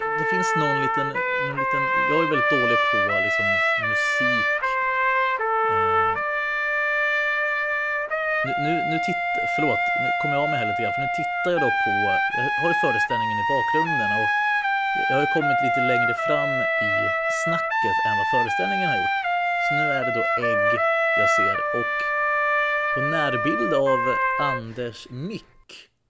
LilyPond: \new Staff \with { instrumentName = "trumpet" } { \time 4/4 \tempo 4 = 78 a'4. b'8 c''4 d''4 | e''4 d''4 c''4 a'4 | d''2~ d''8 dis''8 f''4~ | f''2. g''4 |
gis''4 ais''4 gis''4 g''4 | f''4 e''2 a''4 | g''4 f''4 e''8 d''8 e''4 | d''2. c''4 | }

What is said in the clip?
det finns någon liten, någon liten... Jag är väldigt dålig på liksom, musik. Eh, Nu, nu, nu titt, förlåt, nu kommer jag av mig här lite grann, för nu tittar jag då på, jag har ju föreställningen i bakgrunden och jag har ju kommit lite längre fram i snacket än vad föreställningen har gjort. Så nu är det då ägg jag ser och på närbild av Anders mick